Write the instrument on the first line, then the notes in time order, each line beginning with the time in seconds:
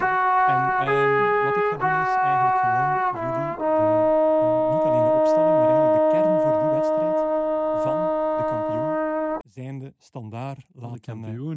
trombone
0.00 F#4
0.86 G#4
1.80 F#4
3.14 E4
3.58 D#4